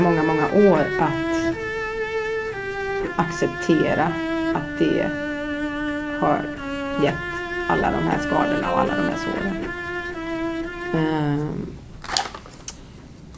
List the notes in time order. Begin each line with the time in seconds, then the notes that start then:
0.00 A4
0.49 G4
0.78 F#4
1.02 E4
1.52 A4
2.53 G4
3.07 F4
4.06 E4
4.55 D4
6.57 C#4
7.10 F4
7.86 E4
8.15 D4
8.64 C4
8.87 D4
9.12 E4
9.39 F4
9.49 E4
9.65 F4
10.13 E4
10.64 F4